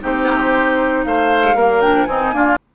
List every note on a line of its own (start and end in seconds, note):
0.00 1.04 C4
0.00 1.54 D#4
0.00 1.05 G4
0.00 1.04 C5
1.04 1.54 A3
1.04 1.56 C5
1.04 1.81 F5
1.54 2.06 A#3
1.54 1.82 A#3
1.54 2.07 A#4
1.81 2.07 D4
1.81 2.04 G5
2.04 2.32 C4
2.04 2.33 C4
2.04 2.34 D#4
2.04 2.56 G#5
2.33 2.57 A#3
2.33 2.57 D4
2.33 2.57 F4